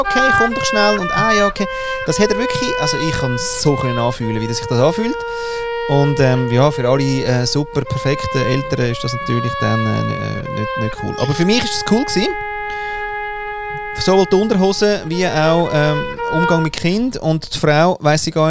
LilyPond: \new Staff \with { instrumentName = "oboe" } { \time 4/4 \tempo 4 = 115 g'4 c''4 d''4 c''4 | b'2. c''4 | ais'1~ | ais'2. c''4~ |
c''4 cis''2. | c''4 gis'2.~ | gis'1~ | gis'4 ais'4 b'4 ais'4 | }